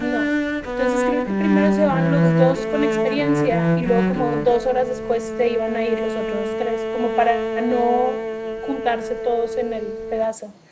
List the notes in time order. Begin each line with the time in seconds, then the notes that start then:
0.00 D4
0.64 B3
1.26 G3
1.90 E3
2.54 A3
3.17 D3
3.51 E3
3.85 F#3
4.14 D3
4.49 A3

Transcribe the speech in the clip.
no. Entonces creo que primero se van los dos con experiencia y luego como dos horas después se iban a ir los otros tres, como para no juntarse todos en el pedazo.